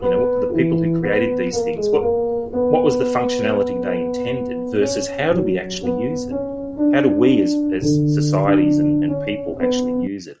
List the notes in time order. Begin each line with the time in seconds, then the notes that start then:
0.01 B3
0.52 E3
1.02 B3
1.53 A#3
1.76 G#3
2.01 A#3
2.53 B3
4.80 C#4
5.33 F#3
5.83 B3
6.30 C#4
6.77 D4
7.82 D3
8.45 D4
9.08 C#4
9.60 B3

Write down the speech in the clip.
You know, the people who created these things, what what was the functionality they intended versus how do we actually use it? How do we as as societies and, and people actually use it?